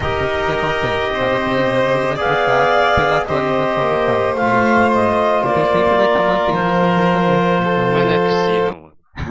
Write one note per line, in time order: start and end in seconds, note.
0.00 1.09 D#4
0.00 2.17 G4
0.00 1.10 A#4
0.00 2.17 D#5
1.10 2.19 C4
1.10 2.15 C5
2.15 3.27 B3
2.15 3.26 G#4
2.15 3.24 D5
2.15 3.25 F5
3.25 3.79 C4
3.25 4.36 G4
3.25 5.98 C5
3.25 4.34 D#5
3.79 4.34 A#3
4.34 5.43 A3
4.34 8.73 F4
4.34 4.90 F5
4.93 5.44 D#5
5.44 6.52 A#3
5.44 6.53 D5
5.98 7.61 A#4
6.52 8.70 F3
6.52 8.71 C5
7.63 8.72 A4